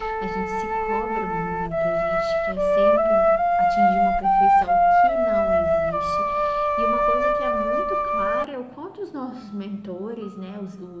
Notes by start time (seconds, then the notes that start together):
0.00 A4
1.70 E5
2.55 D5
2.96 E5
3.36 F5
4.22 G5
4.67 F5
5.08 E5
5.91 D5